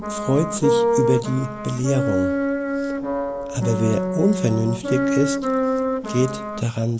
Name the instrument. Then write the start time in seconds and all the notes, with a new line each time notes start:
bassoon
0.00 G#3
0.61 A#3
1.23 G#3
1.82 C#4
3.01 C#3
3.59 F#3
4.83 C#4
5.41 C4
6.03 G#3